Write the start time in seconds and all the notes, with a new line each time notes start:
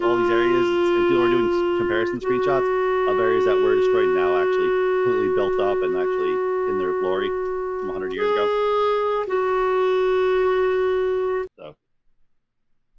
0.00 F4
2.21 F#4
8.17 G#4
9.27 F#4